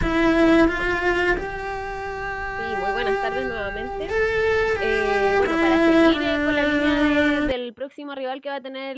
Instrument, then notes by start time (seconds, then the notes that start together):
cello
0.02 E4
0.68 F4
1.37 G4
4.09 A4
4.76 G4
5.46 E4
6.13 D4